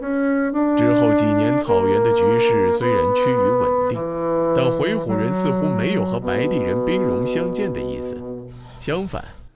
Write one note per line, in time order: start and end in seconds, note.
0.00 0.52 C#4
0.52 1.66 D4
1.66 2.79 A#3
2.79 3.93 B3
3.93 5.06 E3
5.07 6.20 F#3
6.20 8.46 B2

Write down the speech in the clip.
之后几年，草原的局势虽然趋于稳定。但回鹘人似乎没有和白帝人兵戎相见的意思，相反，